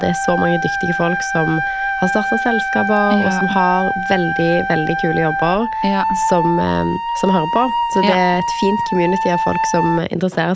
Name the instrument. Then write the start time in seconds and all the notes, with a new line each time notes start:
flute
0.00 G5
5.57 A5
6.65 A#5
8.87 A5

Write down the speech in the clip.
det er så mange dyktige folk som har starta selskaper, og som har veldig, veldig kule jobber Ja. som, eh, som hører på. Så det Ja. er et fint community av folk som interesserer